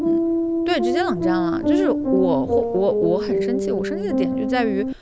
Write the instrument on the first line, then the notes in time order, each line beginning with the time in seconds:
tuba
0.00 E4
0.78 F4
1.20 E4
1.63 D4
2.04 C4
2.48 A#3
2.88 G#3
3.27 G3
4.09 C4